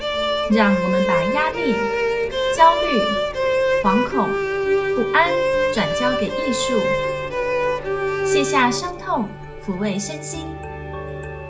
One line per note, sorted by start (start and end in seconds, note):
0.00 0.50 D5
0.50 1.52 C5
1.52 2.29 A#4
2.31 2.56 C5
2.56 3.33 D5
3.34 3.83 C5
3.83 4.09 B4
4.10 5.25 G4
5.25 5.75 C5
5.75 6.26 D5
6.29 7.30 C5
7.30 7.81 B4
7.84 8.86 G4